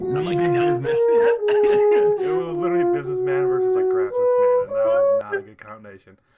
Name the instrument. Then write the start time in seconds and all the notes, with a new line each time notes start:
horn
0.00 F#4
0.25 F4
0.83 A#4
1.38 G#4
2.17 F#4
2.46 F4
3.04 F#4
4.10 B4
4.67 C#5